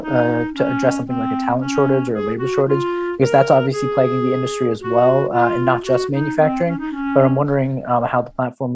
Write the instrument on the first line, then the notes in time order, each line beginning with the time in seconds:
clarinet
0.00 D#4
0.53 C#4
1.05 C4
1.57 C#4
2.11 G#4
2.36 F#4
2.66 F4
3.18 A#4
3.70 G#4
4.80 F#4
5.30 F4
5.82 F#4
6.10 D#4
6.36 C4
6.65 C#4
6.78 D#4
6.91 C#4